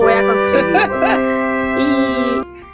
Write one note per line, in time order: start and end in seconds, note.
0.00 0.89 G3
0.00 2.43 G4
0.00 0.88 B4
0.00 0.88 D5
0.88 2.43 C4
0.88 2.43 C5
0.88 2.43 E5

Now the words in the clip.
voy a conseguir. y